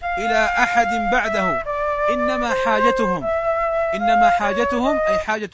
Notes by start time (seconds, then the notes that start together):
0.01 F5
1.22 E5
1.64 D5
2.48 C5
3.20 E5
3.99 F5
4.41 C#5
4.82 D#5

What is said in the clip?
إلى أحد بعده. إنما حاجتهم إنما حاجتهم أي حاجة